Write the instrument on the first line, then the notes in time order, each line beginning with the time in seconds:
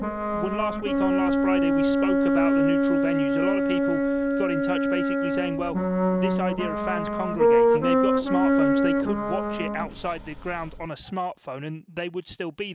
bassoon
0.00 G#3
0.83 C#4
5.73 F#3
6.57 G#3
7.37 A#3
7.80 C4
8.24 C#4
9.04 G#3